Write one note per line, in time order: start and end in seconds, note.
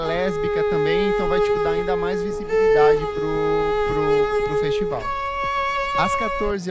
0.02 2.49 G#4
2.49 2.98 A4
2.98 4.98 G#4
5.00 6.50 C#5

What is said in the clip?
lésbica também, então vai tipo dar ainda mais visibilidade pro, pro, pro festival. Às 14